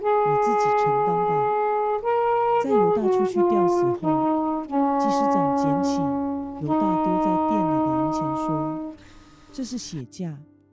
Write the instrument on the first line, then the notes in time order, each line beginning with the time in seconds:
saxophone
0.00 G#4
2.02 A#4
2.65 G#4
2.99 F#4
3.30 F4
3.98 D#4
4.65 C#4
6.63 D#4